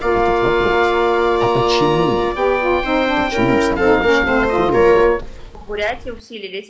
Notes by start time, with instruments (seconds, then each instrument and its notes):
0.00 bassoon A#3, saxophone F4, viola D5, oboe F5
1.39 oboe A#5
2.34 bassoon B3, saxophone G4, oboe G5
2.59 saxophone F4
2.83 bassoon C4, saxophone D#4, viola C5
3.06 saxophone D4
3.31 bassoon C#4, saxophone E4, viola A#4
3.75 bassoon C4, saxophone D#4, viola A4, oboe F5
4.02 bassoon A#3, saxophone C#4, viola A#4
4.24 bassoon A3, saxophone C4, viola C5
4.48 saxophone F4, oboe D#5
4.71 bassoon A#3, viola A#4, oboe C#5